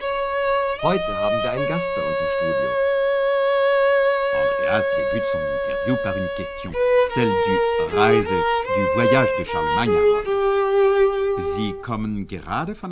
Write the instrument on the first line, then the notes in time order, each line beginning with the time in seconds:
violin
0.00 C#5
0.78 D#5
1.56 C#5
6.73 B4
7.09 A#4
7.91 G#4
8.25 A#4
8.64 C5
9.47 A#4
9.85 G#4
10.25 G4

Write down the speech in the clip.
Heute haben wir einen Gast bei uns im Studio. Andreas débute son interview par une question, celle du Reise, du voyage de Charlemagne à Rome. Sie kommen gerade von